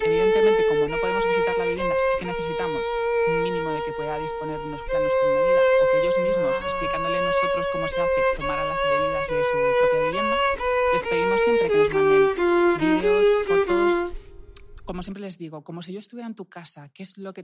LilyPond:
\new Staff \with { instrumentName = "violin" } { \time 4/4 \tempo 4 = 136 a'2 ais'2 | c''4 ais'2.~ | ais'2. c''4~ | c''2. cis''4~ |
cis''2 c''4 cis''4~ | cis''4 b'2 cis''4 | b'4 ais'4. gis'8 g'4 | f'4 dis'8 gis'4 g'8 f'4 | }